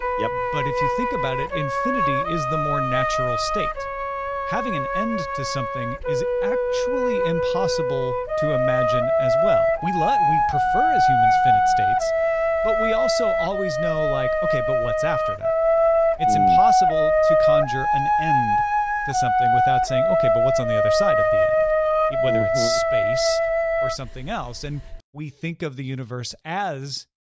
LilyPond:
\new Staff \with { instrumentName = "flute" } { \time 4/4 \tempo 4 = 80 b'2 cis''4 dis''4~ | dis''4 cis''2. | b'2. dis''4 | e''4 gis''4 fis''2 |
e''2 dis''2~ | dis''8 e''4 fis''4 dis''4 gis''8~ | gis''4. fis''4 e''4 dis''8~ | dis''4. e''2~ e''8 | }